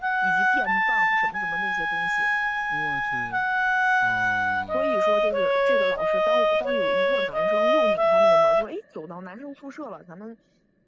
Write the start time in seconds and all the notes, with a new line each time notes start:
0.00 F#5
0.65 A5
1.32 G#5
3.31 F#5
4.67 D#5
5.32 C#5
5.96 D#5
6.63 C#5
7.32 D#5
7.96 E5